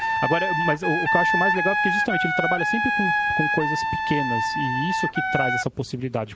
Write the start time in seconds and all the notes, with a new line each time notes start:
0.00 A5
0.82 G#5
1.06 A5
1.55 G#5
2.08 F#5
2.58 G#5
3.59 A5
5.14 F#5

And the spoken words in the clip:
Agora, mas o, o que eu acho mais legal é porque justamente ele trabalha sempre com, com coisas pequenas e isso que traz essa possibilidade.